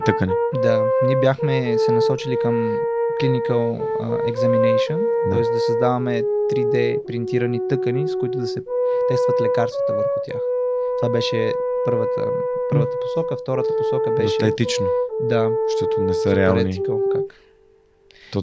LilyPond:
\new Staff \with { instrumentName = "horn" } { \time 4/4 \tempo 4 = 111 a'8 ais'8 c''4. ais'8 a'4 | ais'2. a'8 ais'8 | c''4 ais'2 gis'4~ | gis'4 fis'2. |
b'2 cis''4 b'4~ | b'1~ | b'4 a'2 b'4 | a'2. g'4 | }